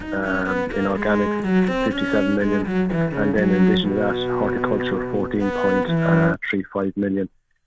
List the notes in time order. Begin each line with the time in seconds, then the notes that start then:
0.00 D#4
0.26 C#4
0.46 B3
0.71 A#3
0.96 G#3
1.43 F#3
1.67 C4
1.91 C#4
2.41 G#3
2.65 F#3
2.92 E3
3.11 C#3
3.37 F#3
3.84 B2
5.40 B3
5.87 E3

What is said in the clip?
Um, in organics, 57 million and then in addition to that, horticulture 14.35 million.